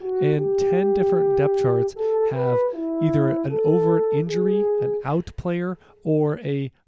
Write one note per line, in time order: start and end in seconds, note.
0.00 0.37 F#4
0.37 1.93 G4
1.96 2.34 A4
2.34 2.72 B4
2.72 3.49 E4
3.49 4.26 A4
4.26 5.04 G#4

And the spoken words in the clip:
and 10 different depth charts have either an overt injury, an out player, or a